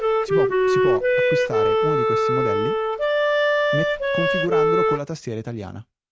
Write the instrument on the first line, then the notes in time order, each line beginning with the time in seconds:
clarinet
0.00 A4
0.28 G4
0.48 F#4
0.99 B4
1.50 A4
2.98 D5
3.99 C#5
4.48 A4